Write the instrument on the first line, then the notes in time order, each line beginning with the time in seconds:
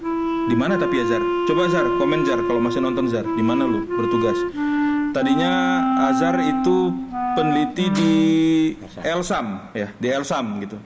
clarinet
0.00 E4
0.65 F4
3.21 E4
3.86 F4
4.52 D4
5.15 C4
7.08 B3
7.72 G3